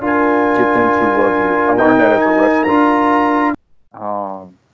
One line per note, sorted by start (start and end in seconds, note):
0.00 1.76 D4
0.00 1.77 F4
0.00 3.55 A#4
0.00 1.77 G#5
1.77 2.66 D#4
1.77 2.67 D#4
1.77 2.20 G5
2.20 2.63 G#5
2.63 3.55 D4
2.63 3.55 F4
2.63 3.51 A#5